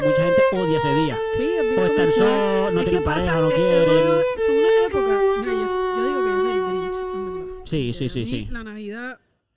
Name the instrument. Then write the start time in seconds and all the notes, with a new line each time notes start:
violin
0.00 C5
0.55 A#4
1.10 A4
3.27 B4
4.36 A4
4.91 G4
5.45 F#4